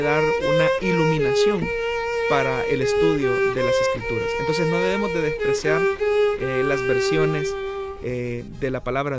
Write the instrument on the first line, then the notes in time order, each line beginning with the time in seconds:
violin
0.00 A#4
0.40 C5
0.81 A#4
1.18 G#4
1.61 A#4
2.79 G#4
3.20 G4
3.57 C5
3.99 A#4
5.38 G#4
5.64 G4
5.98 G#4
6.39 G4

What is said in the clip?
dar una iluminación para el estudio de las escrituras. Entonces no debemos de despreciar eh, las versiones eh, de la palabra